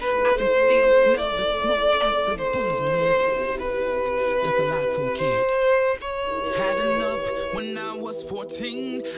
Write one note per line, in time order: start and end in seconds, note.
0.00 0.38 B4
0.38 1.17 C5
1.17 2.37 D5
2.37 3.57 C5
3.59 5.17 B4
5.17 5.97 C5
6.01 7.59 C#5